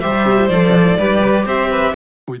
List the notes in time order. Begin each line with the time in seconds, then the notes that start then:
0.00 G3 G4 C5 E5
0.48 F3 A4 D5
0.98 G3 G4 B4
1.45 C4 C5 E5
1.70 B4